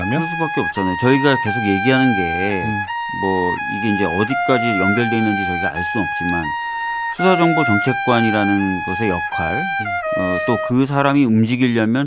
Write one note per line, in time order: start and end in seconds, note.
0.00 0.71 G#5
0.75 1.46 A#5
1.46 2.50 G5
2.50 2.85 G#5
2.87 3.57 A#5
3.57 4.28 G#5
4.29 4.99 F5
4.99 5.71 G5
5.74 6.43 G#5
6.43 7.14 A#5
7.18 7.87 F5
7.87 8.58 G5
8.58 9.30 G#5
9.31 9.84 G5
9.84 10.02 F5
10.02 10.73 D#5